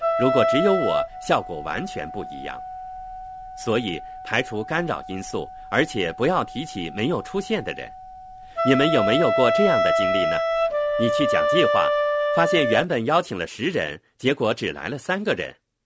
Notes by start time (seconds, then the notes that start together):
0.00 E5
1.06 F#5
8.55 E5
10.70 D5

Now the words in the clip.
如果只有我，效果完全不一样。所以排除干扰因素，而且不要提起没有出现的人。你们有没有过这样的经历呢？你去讲计划，发现原本邀请了十人，结果只来了三个人。